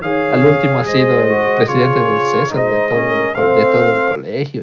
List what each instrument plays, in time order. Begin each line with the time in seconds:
0.00 tuba D#3, trombone G#4, horn C#5, trumpet F5
0.43 tuba C#3
0.85 tuba G#3, horn C5, trumpet D#5
1.28 trombone F#4
1.66 tuba C#3, trombone F4, horn G#4, trumpet C#5
2.48 tuba G#3, trombone D#4, horn C5
2.56 trumpet D#5
2.94 trombone C#4, horn A#4
3.34 tuba A3, trombone C4, horn C5, trumpet F5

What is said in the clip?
Al último ha sido el presidente de César de todo el, de todo el colegio,